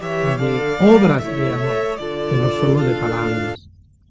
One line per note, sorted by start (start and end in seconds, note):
0.00 0.39 E3
0.00 0.39 G4
0.00 0.39 C#5
0.00 0.37 E5
0.37 0.79 D3
0.37 0.78 A4
0.37 1.18 D5
0.37 1.16 F5
0.78 1.18 G3
0.78 1.17 A#4
1.18 1.98 A3
1.18 1.59 E4
1.18 1.96 E5
1.24 2.00 C#5
1.59 1.98 A4
1.96 2.77 D3
1.96 3.55 F4
1.96 3.55 A4
1.96 2.75 D5
2.77 3.55 D4
2.77 3.55 F5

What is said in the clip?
de obras de amor que no solo de palabras.